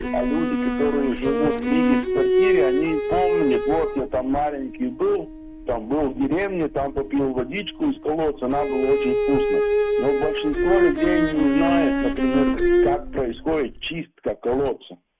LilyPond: \new Staff \with { instrumentName = "viola" } { \time 4/4 \tempo 4 = 148 b2. ais4 | b4 fis'2 gis'4~ | gis'2 dis'2~ | dis'1~ |
dis'1~ | dis'4 gis'2.~ | gis'2 f'4 dis'4 | cis'2 c'4 f'4 | }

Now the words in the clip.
А люди, которые живут в Риге в квартире, они помнят, вот я там маленький был, там был в деревне, там попил водичку из колодца, она была очень вкусная. Но большинство людей не знает, например, как происходит чистка колодца.